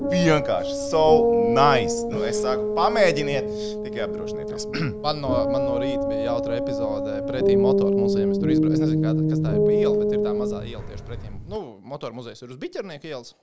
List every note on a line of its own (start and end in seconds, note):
0.00 1.05 C#4
1.08 2.11 A#3
2.11 5.27 G#3
5.27 7.38 C#4
7.39 8.41 G3
8.41 9.46 D#3
9.50 10.56 G#3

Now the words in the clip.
Vienkārši so nice. Nu, es saku, pamēģiniet, tikai apdrošinieties. Man no, man no rīta bija jautra epizode pretī motoru muzejam. Es tur izbraucu. Es nezinu, kā, tā- kas tā ir pa ielu, bet ir tā mazā iela tieši pretī. Nu, motoru muzejs ir uz Biķernieku ielas.